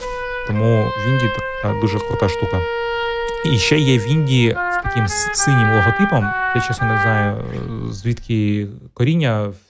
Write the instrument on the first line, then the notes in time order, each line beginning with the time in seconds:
oboe
0.00 B4
0.54 C5
1.66 A#4
4.53 F4
4.83 G4
5.08 G#4
5.37 G4
6.20 F#4
6.78 G4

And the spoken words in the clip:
Тому в Індії така дуже крута штука. І ще є в Індії з таким синім логотипом. Я чесно не знаю, звідки коріння